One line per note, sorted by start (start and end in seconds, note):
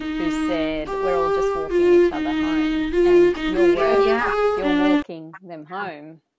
0.00 0.83 D#4
0.86 1.70 G4
1.70 2.12 F4
2.13 2.92 D#4
2.92 3.34 F4
3.36 3.55 D#4
3.55 3.76 F4
3.76 4.18 G4
4.19 4.61 G#4
4.62 5.02 D4